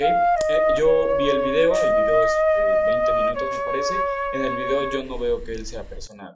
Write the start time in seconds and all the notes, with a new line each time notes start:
0.00 F5
0.36 D#5
0.84 C#5
1.69 D#5
3.34 C#5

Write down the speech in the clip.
Eh, yo vi el video, el video es 20 eh, minutos me parece, en el video yo no veo que él sea persona